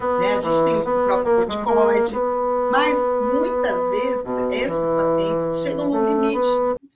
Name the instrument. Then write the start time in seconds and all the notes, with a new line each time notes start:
bassoon
0.00 B3
0.42 E3
0.84 B3
1.24 A#3
1.48 G#3
1.66 A#3
2.12 B3
4.24 B2
4.67 E3
5.91 A3
6.32 B3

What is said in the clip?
né? A gente tem o próprio corticoide, mas muitas vezes esses pacientes chegam num limite